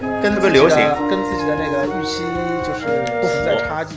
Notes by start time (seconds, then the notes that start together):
0.00 C4 G#4 D#5 G#5
0.94 D4 F4 A#4 A#5
1.38 G#5
1.86 D#4 F#4 F#5
2.33 C5
2.80 A#3 A#4 D5 F5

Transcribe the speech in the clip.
跟特别流行，跟自己的那个预期就是不存在差距。